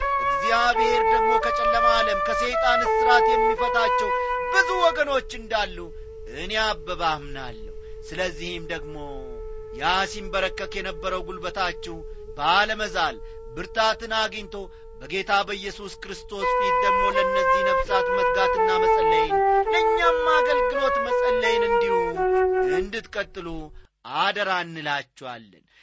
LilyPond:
\new Staff \with { instrumentName = "flute" } { \time 4/4 \tempo 4 = 84 cis''4 a'4 d''4. e''8 | a'4 b'2 a'4~ | a'1~ | a'1~ |
a'1~ | a'2. b'4 | c''4 b'4 a'4 g'8 a'8 | b'4 cis''8 b'8 ais'4 fis'4 | }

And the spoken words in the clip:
እግዚአብሔር ደግሞ ከጨለማ ዓለም ከሰይጣን እስራት የሚፈታቸው ብዙ ወገኖች እንዳሉ እኔ አበበ አምናለሁ። ስለዚህም ደግሞ ያ ሲንበረከክ የነበረው ጉልበታችሁ ባለመዛል ብርታትን አግኝቶ በጌታ በኢየሱስ ክርስቶስ ፊት ደግሞ ለእነዚህ ነፍሳት መትጋትና መጸለይን ለእኛም አገልግሎት መጸለይን እንዲሁ እንድትቀጥሉ አደራ እንላችኋለን።